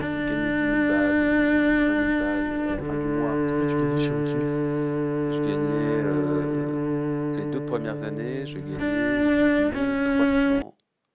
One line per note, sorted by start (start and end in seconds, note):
0.00 2.77 D4
2.79 8.79 D3
8.79 9.71 D4
9.74 10.62 C#4